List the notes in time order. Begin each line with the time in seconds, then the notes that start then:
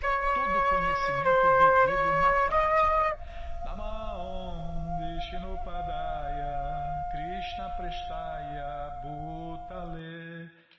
0.02 C#5
1.24 C5
1.87 C#5
2.50 D#5
3.12 F5